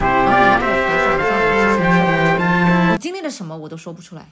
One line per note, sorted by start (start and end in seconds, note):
0.00 0.59 C3
0.00 0.29 E4
0.00 0.59 G4
0.00 0.29 C5
0.29 0.59 F4
0.29 0.59 D5
0.60 0.87 C4
0.60 1.20 G4
0.60 2.97 C5
0.60 1.17 E5
0.87 1.17 B3
1.17 1.50 A3
1.17 1.77 A4
1.17 1.77 F5
1.50 1.79 G3
1.77 2.06 F3
1.77 2.37 G4
1.77 2.38 G5
2.06 2.36 E3
2.37 2.97 F3
2.37 2.67 F4
2.37 2.97 A5
2.69 2.97 E4